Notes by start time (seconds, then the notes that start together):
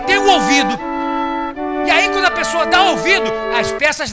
0.00 B3 D4 D5 G5
0.76 C#4 E4 E5 A5
1.53 D4 F#4 D5 F#5
1.90 G4
2.27 A3 A4 E5
2.62 E4
3.04 A4 C#5
3.42 G4